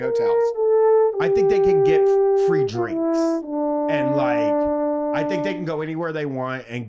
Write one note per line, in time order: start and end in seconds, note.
0.00 0.55 A#4
0.55 1.12 A4
1.12 2.71 G4
2.73 2.86 F4
2.86 3.42 E4
3.42 5.72 D4